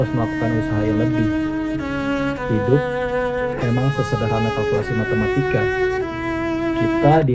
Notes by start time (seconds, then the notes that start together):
0.00 D#4
1.79 C#4
2.36 B3
3.61 G#4
4.82 F#4
6.01 E4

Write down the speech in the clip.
harus melakukan usaha yang lebih. Hidup emang sesederhana kalkulasi matematika. Kita di